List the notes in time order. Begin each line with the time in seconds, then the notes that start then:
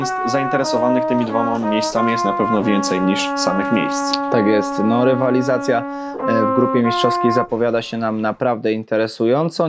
0.00 F#4
0.62 D#4
1.28 C#4
1.61 D#4
1.95 F4
2.60 C#4
6.20 C4
6.83 F4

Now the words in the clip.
zainteresowanych tymi dwoma miejscami jest na pewno więcej niż samych miejsc. Tak jest. No, rywalizacja e, w grupie mistrzowskiej zapowiada się nam naprawdę interesująco.